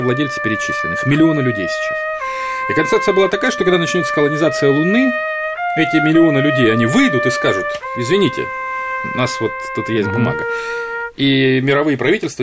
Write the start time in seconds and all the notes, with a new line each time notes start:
0.00 D5
1.15 D#5
2.20 C5
3.33 D5
4.44 D#5
5.56 F5
6.13 D#5
6.68 D5
7.81 C5
10.02 A#4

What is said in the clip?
владельцы перечислены. Их миллионы людей сейчас. И концепция была такая, что когда начнется колонизация Луны, эти миллионы людей, они выйдут и скажут, извините, у нас вот тут есть бумага. И мировые правительства